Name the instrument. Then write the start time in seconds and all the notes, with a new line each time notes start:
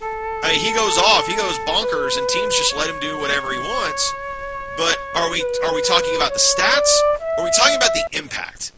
flute
0.00 A4
1.81 B4
2.69 C#5
5.37 B4
6.28 C#5
6.72 D5
7.19 E5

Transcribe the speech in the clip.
I mean, he goes off, he goes bonkers, and teams just let him do whatever he wants. But are we are we talking about the stats, or are we talking about the impact?